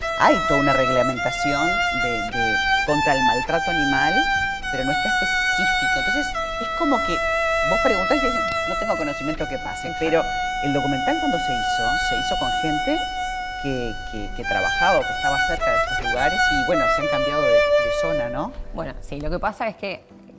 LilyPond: \new Staff \with { instrumentName = "violin" } { \time 4/4 \tempo 4 = 104 e''2 f''2 | g''4 a''4 g''2 | fis''2. e''4~ | e''1~ |
e''16 fis''2.~ fis''8.~ | fis''1~ | fis''4 g''4 fis''4 e''8 fis''16 g''16 | fis''4 e''8 d''2~ d''8 | }